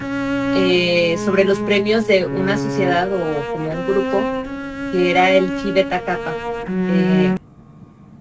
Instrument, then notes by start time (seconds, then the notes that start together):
cello
0.00 C#4
0.73 G#3
2.23 C#3
2.97 A#3
3.72 C4
4.45 C#4
5.92 A#3
6.67 F#3